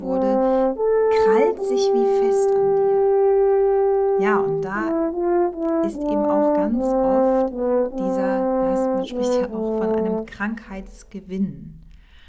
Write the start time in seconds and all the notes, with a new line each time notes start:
0.00 C4
0.76 A4
1.57 G4
4.75 E4
5.12 F4
5.52 E4
5.93 D4
6.72 C4
7.50 B3
7.89 C4
9.09 B3
9.48 A3